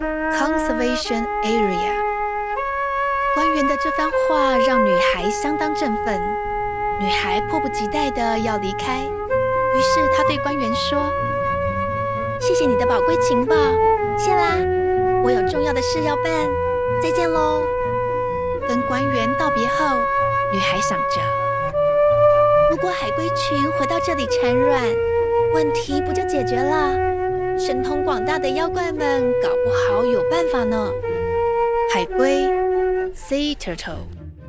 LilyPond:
\new Staff \with { instrumentName = "flute" } { \time 4/4 \tempo 4 = 58 dis'4 gis'4. cis''4. | c''4 gis'2.~ | gis'4 c''4 cis''2 | b'4 a'8 gis'8 fis'4 b'4~ |
b'2 cis''2~ | cis''4 d''4 cis''4. b'8 | ais'4 fis'2. | b'2 ais'4 fis'4 | }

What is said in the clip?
Conservation area。官员的这番话让女孩相当振奋，女孩迫不及待的要离开，于是她对官员说：“谢谢你的宝贵情报，谢啦，我有重要的事要办，再见喽。”跟官员道别后，女孩想着。如果海龟群回到这里产卵，问题不就解决了？神通广大的妖怪们搞不好有办法呢。海龟 （Sea Turtle）